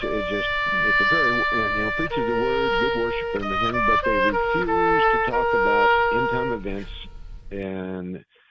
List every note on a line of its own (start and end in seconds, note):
0.00 2.10 D5
2.10 3.39 A#4
3.41 3.72 D#5
3.72 4.02 D5
4.02 4.32 C5
4.32 4.65 A#4
4.67 5.31 A4
5.31 6.60 A#4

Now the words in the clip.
it just hmm. it's a very and you know preaches the word, good worship and everything, but they refuse to talk about end time events and